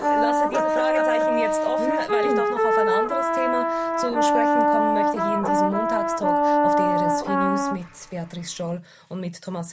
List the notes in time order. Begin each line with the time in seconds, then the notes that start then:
0.00 D4
0.53 D#4
2.08 G#4
2.56 A4
3.09 E4
4.13 D4
5.16 E4
5.46 D4
5.71 E4
6.21 D4
7.26 C#4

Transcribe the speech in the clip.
lasse diese Fragezeichen jetzt offen, weil ich doch noch auf ein anderes Thema zu sprechen kommen möchte hier in diesem Montagstalk auf DRS4 News mit Beatrice Scholl und mit Thomas